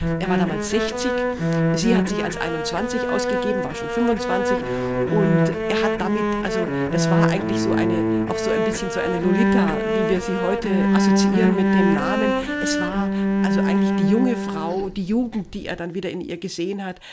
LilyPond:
\new Staff \with { instrumentName = "cello" } { \time 4/4 \tempo 4 = 130 e8 fis8 gis8 a8 b4 e4 | fis8 gis8 ais4 b2 | ais4 b4 b,4 e4 | a4 gis4 a8 cis8 e4 |
a,2 a4 ais4 | g4 a4 ais4 g4~ | g8 fis8 g4 c'4 d'4 | g1 | }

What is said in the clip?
er war damals 60. Sie hat sich als 21 ausgegeben, war schon 25 und er hat damit, also das war eigentlich so eine, auch so ein bisschen so eine Lolita, wie wir sie heute assoziieren mit dem Namen. Es war also eigentlich die junge Frau, die Jugend, die er dann wieder in ihr gesehen hat,